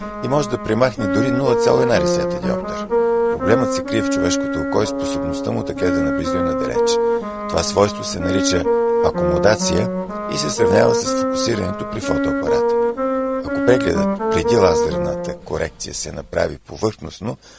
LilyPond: \new Staff \with { instrumentName = "bassoon" } { \time 4/4 \tempo 4 = 125 gis2 cis'4 ais4 | f4 fis8 gis8 ais4 c'4 | cis'2 cis2 | cis'4 c'4 ais4 gis4~ |
gis4 cis'4 ais4 f4 | fis4 gis4 ais4 c'4 | gis4 cis'4 ais4 c'4 | cis'4 g8 a8 ais4 f4 | }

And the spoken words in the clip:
и може да примахне дори 0,1 диоптър. Проблемът се крие в човешкото око и способността му да гледа наблизо и надалеч. Това свойство се нарича акомодация и се сравнява с фокусирането при фотоапарата. Ако прегледът преди лазерната корекция се направи повърхностно,